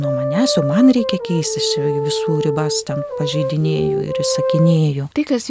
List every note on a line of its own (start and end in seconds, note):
0.00 0.95 D5
0.96 1.19 C5
1.19 1.43 A#4
1.43 2.86 A4
2.87 3.10 D5
3.10 3.31 B4
3.31 3.55 C5
3.60 4.06 G4
4.06 4.77 C5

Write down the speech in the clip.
nuo manęs jau man reikia keistis čia visų ribas ten pažeidinėju ir įsakinėju tai kas